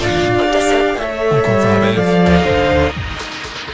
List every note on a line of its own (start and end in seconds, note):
0.00 0.96 D4
0.00 0.49 F4
0.00 0.97 D5
0.00 0.99 F5
0.49 0.97 G4
0.96 1.45 A3
0.96 2.92 A4
0.96 1.95 C#5
0.96 1.95 E5
1.46 1.94 G3
1.95 2.43 F3
1.95 2.44 D5
1.95 2.92 F5
2.43 2.92 D3
2.43 2.92 C5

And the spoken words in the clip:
Und das hört man. Um kurz nach halb elf.